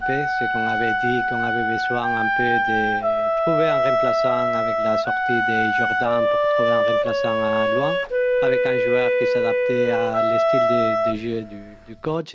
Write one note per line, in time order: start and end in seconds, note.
0.00 2.02 F#5
2.02 3.01 G5
3.01 5.04 E5
5.04 6.05 F#5
6.05 7.04 D5
7.04 8.05 C#5
8.10 10.12 B4
10.12 11.14 E5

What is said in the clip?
peu ce qu'on avait dit, qu'on avait besoin un peu de trouver un remplaçant avec la sortie de Jordan pour trouver un remplaçant à loin avec un joueur qui s'adaptait à le style de, jeu du, coach